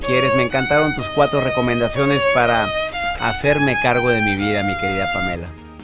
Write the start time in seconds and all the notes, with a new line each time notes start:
0.02 C#5
0.50 F#5
0.99 D#5
1.94 C#5
2.42 D#5
2.92 F5
3.18 F#5
3.43 G#5
3.89 G5
4.38 F5